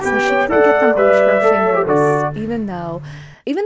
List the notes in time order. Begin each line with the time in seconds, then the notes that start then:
0.00 B3 G4 B4 G5
0.27 C#5
0.48 A3 A4 D5 F#5
0.96 G3 B4 E5
1.40 A3 A4
1.64 C#5
1.74 G4
1.84 D3 F#4 A4 D5